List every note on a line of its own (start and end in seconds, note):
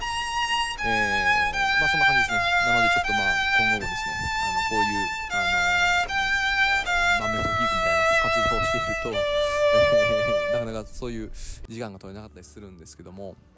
0.00 0.76 A#5
0.78 1.52 G#5
1.52 2.28 G5
2.28 3.03 F5
3.03 3.79 G5
3.80 5.29 A5
5.29 6.05 F5
6.08 6.84 G5
6.85 7.20 F5
7.20 9.10 E5
9.12 10.64 D5